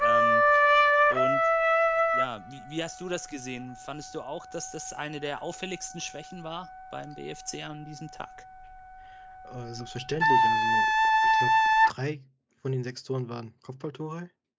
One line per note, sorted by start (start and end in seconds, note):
0.00 1.13 D5
1.15 2.28 E5
2.28 10.19 F#5
10.19 11.89 A5